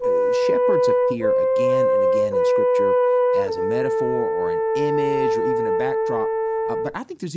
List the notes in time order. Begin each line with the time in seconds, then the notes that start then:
0.00 B4
1.20 C5
2.31 B4
3.47 A4